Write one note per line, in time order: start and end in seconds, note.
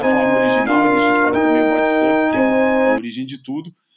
0.00 0.66 C4
0.00 0.67 D#4
0.00 0.66 C5
0.00 0.66 G#5
0.66 1.32 D4
0.66 1.34 F4
0.66 2.31 A#4
0.66 1.32 F5
1.33 2.32 D#4
1.33 2.98 D#4
1.33 2.32 G5
2.32 2.98 C4
2.32 2.98 C5
2.32 2.98 G#5